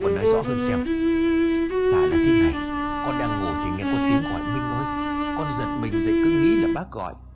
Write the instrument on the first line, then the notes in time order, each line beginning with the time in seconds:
viola
0.00 G3
0.20 A3
0.44 B3
0.85 E4
1.70 F#4
2.11 E4
2.52 D4
3.81 C#4
4.21 D4
5.92 E4